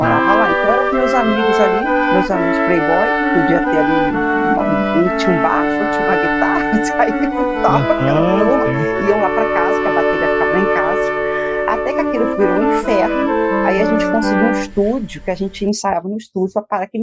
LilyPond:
<<
  \new Staff \with { instrumentName = "flute" } { \time 4/4 \tempo 4 = 131 c''4 d''4 e''4 fis''4 | g''4 e''4 fis''2 | g''4 fis''4 e''2 | fis''1~ |
fis''4 e''8. d''4~ d''16 cis''4 | d''1~ | d''1 | e''8 d''8 c''4 d''4 b'4 | }
  \new Staff \with { instrumentName = "oboe" } { \time 4/4 g'2 c''2 | b'4 a'2. | b'4 fis'4 b'4 a'4~ | a'1 |
b'2 a'2~ | a'1~ | a'2. g'8 a'8 | b'4 a'2 g'4 | }
  \new Staff \with { instrumentName = "clarinet" } { \time 4/4 e'4 g'2 a'4 | d'4 e'4 d'2~ | d'2. cis'4 | d'1~ |
d'4 e'2~ e'8 fis'16 g'16 | fis'1~ | fis'2~ fis'8 e'8 d'4 | e'2 d'2 | }
  \new Staff \with { instrumentName = "bassoon" } { \time 4/4 c'4 b4 c'4 a4 | b4 cis'4 d'4 cis'4 | b4 a4 g4 a4 | d2. d'8 cis'8 |
b8 a8 gis4 a4 a,4 | d1~ | d2 d'8 c'8 b8 a8 | gis4 a8 g8 fis4 g4 | }
>>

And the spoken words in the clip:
Morava lá. Então eram meus amigos ali, meus amigos playboy, que podia ter ali um, um, um tinha um baixo, outro tinha uma guitarra, aí juntava uhum, aquela turma, sim. iam lá para casa, que a bateria ficava lá em casa. Até que aquilo virou um inferno. Aí a gente conseguiu um estúdio, que a gente ensaiava no estúdio para parar aquele